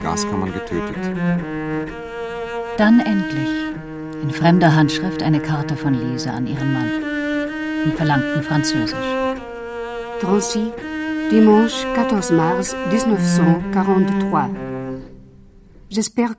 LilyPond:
\new Staff \with { instrumentName = "cello" } { \time 4/4 \tempo 4 = 128 gis4 ais8 gis8 fis8 f8 dis4 | ais2 dis'2 | dis1~ | dis2 dis'4 d'4 |
dis'4 d'4 dis'4 c'4 | ais2. dis'4~ | dis'8 d'8 c'4 b4 c'4 | f4 g2 c4 | }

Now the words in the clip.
Gaskammern getötet. Dann endlich, in fremder Handschrift, eine Karte von Lise an ihren Mann, im verlangten Französisch. Drancy, Dimanche 14 mars 1943. J'espère